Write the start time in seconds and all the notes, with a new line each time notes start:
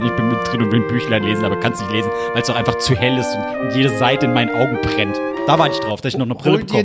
0.00 F3 F4 A#4 D5
0.57 D#3 G4 C5
1.17 F3 F4 A4
1.76 A#3 A#4 D5
2.93 B3 D4 D5 G5
3.53 C4 G4 D#5
3.84 G#4 C5
4.15 D4 F5
4.45 A#4
4.73 D#4 G4 G5
5.02 C5 G#5
5.32 E4 C#5 A#5